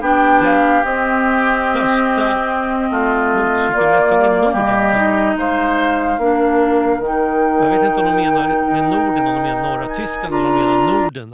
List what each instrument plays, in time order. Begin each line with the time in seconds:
0.00 bassoon B3, clarinet D4, oboe G4, flute G5
0.44 flute F5
0.84 bassoon C4, clarinet C4, flute D#5
2.90 bassoon A3, oboe F4
3.72 clarinet A#3, bassoon A#3, flute D5
4.52 bassoon G3, oboe G4, flute D#5
4.95 clarinet D#4
5.35 bassoon G#3, oboe C5, flute F5
6.17 bassoon A#3, clarinet D4, oboe A#4
6.99 bassoon D#3, clarinet D#4, flute G5
8.67 bassoon D#4
9.87 flute G#5
10.28 bassoon D4, clarinet F4, flute A#5